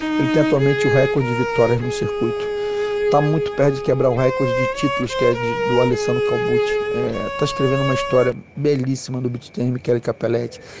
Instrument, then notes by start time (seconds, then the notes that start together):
violin
0.00 D#4
0.58 G#4
1.19 A#4
1.80 G#4
4.16 C5
4.74 C#5
5.08 C5
5.33 A#4
5.91 G#4
7.13 C#5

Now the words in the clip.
Ele tem atualmente o recorde de vitórias no circuito. Está muito perto de quebrar o recorde de títulos que é de, do Alessandro Calbucci. Está é, tá escrevendo uma história belíssima do beat tennis, Michele Capelletti.